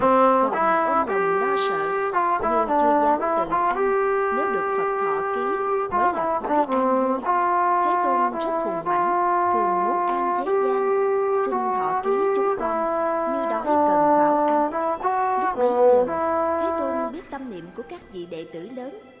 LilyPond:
\new Staff \with { instrumentName = "trombone" } { \time 4/4 \tempo 4 = 112 c'4 e'4 g'2 | f'8 e'8 d'4 e'8 f'8 g'4~ | g'2. f'8 e'8 | d'8 c'4 f'2 e'8~ |
e'8 f'2. g'8~ | g'4. fis'4 g'4 e'8~ | e'4. d'2 e'8 | fis'4 b4 e'2 | }